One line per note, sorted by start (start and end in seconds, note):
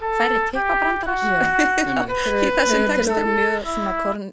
0.00 0.52 A4
0.53 1.05 G4
1.05 2.08 F#4
2.08 3.08 B4
3.08 3.59 A4
3.63 4.15 E4